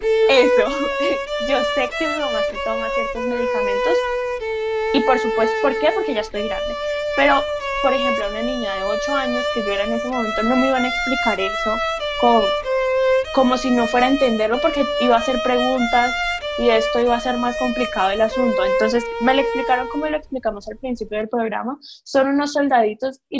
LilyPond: \new Staff \with { instrumentName = "violin" } { \time 4/4 \tempo 4 = 95 a'8 b'8 cis''4 d''4 e''8 d''8 | cis''4 b'2 a'4~ | a'2 d''2 | cis''4 d''2. |
e''4 f''4 e''4 d''4 | c''4 dis''2 d''4 | dis''4 f''4 d''4 dis''4~ | dis''4 c''4 ais'2 | }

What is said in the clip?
Eso, yo sé que mi mamá se toma ciertos medicamentos y por supuesto, ¿por qué? Porque ya estoy grande. Pero, por ejemplo, una niña de 8 años que yo era en ese momento, no me iban a explicar eso con, como si no fuera a entenderlo porque iba a hacer preguntas y esto iba a ser más complicado el asunto. Entonces me lo explicaron como lo explicamos al principio del programa, son unos soldaditos y